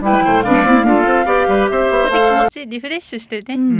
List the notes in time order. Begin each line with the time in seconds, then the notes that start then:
0.00 G3 E4 B4 G5
0.24 A3 C5
0.41 B3 D4 D5 F5
0.63 C4 E4
0.83 D4 F4 A4
1.05 C4
1.25 B3 G4 D5
1.48 G3 B4
1.68 C4 C5 E5
1.90 B3
2.09 A3 A4 F5